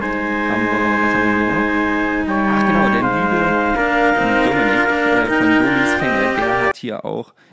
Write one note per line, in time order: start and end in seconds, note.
0.00 2.25 G#3
0.00 3.77 D#4
0.00 2.25 C5
0.00 2.25 G#5
2.25 2.99 G3
2.25 3.02 C#5
2.25 3.01 G5
2.99 3.74 G#3
2.99 3.75 C5
2.99 5.26 F5
3.75 4.14 A#3
3.75 4.14 D4
3.75 5.99 A#4
4.14 4.51 C4
4.14 4.51 D#4
4.51 4.89 D4
4.51 4.88 F4
4.88 5.27 A#3
4.88 5.25 D4
5.26 5.63 D#4
5.26 5.64 D#4
5.26 6.72 G5
5.63 6.00 D4
5.63 6.00 F4
5.99 6.37 C4
5.99 6.72 G4
5.99 6.36 D#5
6.40 6.72 A#3
6.40 6.72 D5